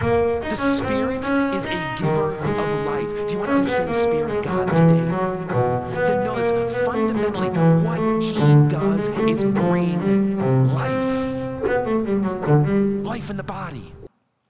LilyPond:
\new Staff \with { instrumentName = "double bass" } { \time 4/4 \tempo 4 = 147 ais4 dis'8 cis'8 c'4 cis'4 | dis'4 dis4 gis2~ | gis8 cis'8 b8 ais4 gis8 fis8 e8~ | e8 fis4 b,4 b4 ais8~ |
ais8 b8 a8 gis8 fis8 e4 a8~ | a8 d4 g8 gis8 a8 g8 f8~ | f8 g4 c4 c'4.~ | c'8 b8 a8 g8 fis8 d8 g4 | }